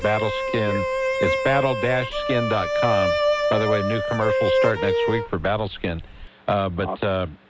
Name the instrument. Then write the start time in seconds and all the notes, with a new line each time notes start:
violin
0.00 C5
2.11 D5
4.21 C5
4.75 A#4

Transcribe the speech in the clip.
Battleskin, it's battle-skin.com. By the way, new commercials start next week for Battleskin. Uh, but uh,